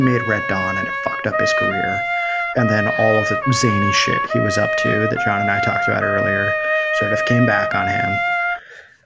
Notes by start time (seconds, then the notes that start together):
0.00 C#5
1.31 D#5
1.71 F5
2.57 D#5
3.41 C#5
4.29 D#5
5.15 F5
6.00 D#5
7.71 F5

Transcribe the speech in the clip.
made Red Dawn and it fucked up his career and then all of the zany shit he was up to that John and I talked about earlier sort of came back on him.